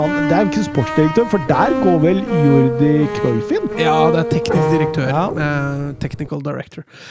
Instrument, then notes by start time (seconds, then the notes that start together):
double bass
0.00 D4
0.74 D#4
1.52 C4
2.26 A#3
3.00 G#3
3.75 A#3
4.53 D#3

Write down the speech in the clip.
Han, det er jo ikke sportsdirektør, for der går vel Jordi Cruyff inn? Ja, det er teknisk direktør. Ja. Uh, technical director.